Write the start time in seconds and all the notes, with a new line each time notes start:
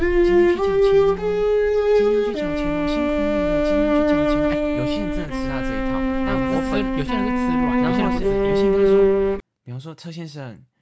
0.00 F4
0.57 G4
1.18 G#4
2.34 D4
5.29 C4
7.06 B3
8.21 G3